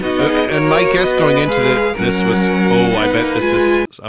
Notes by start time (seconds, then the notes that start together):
0.00 B3 D#4 F#4 D#5
0.27 G#4
0.46 A#3 F#4 A#4 C#5
0.95 B3 B4 D#5
1.45 G#3 G#4 F5
1.92 F#3 C#4 A#4 F#5
2.89 B3 D#4 B4
3.15 A#3
3.39 G#3 F4 G#5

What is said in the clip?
uh, and my guess going into the, this was, oh, I bet this is a